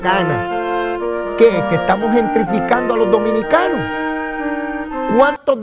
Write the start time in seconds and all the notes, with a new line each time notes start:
0.00 F3 F4 A4 F5
0.48 A3 C5
0.99 A#3 A#4 D5
1.24 G#3
1.48 G3 A#3
1.73 F3
1.97 D#3 D#4 G5
2.20 D4
2.45 F3 C4 A4 F5
2.68 F4 D#5
2.93 A#2 A#4 D5
3.41 D#3 D#4 G5
3.91 D#4
4.38 D4
4.88 C4 C5 A5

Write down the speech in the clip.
Cana. ¿Qué? Que estamos gentrificando a los dominicanos. ¿Cuántos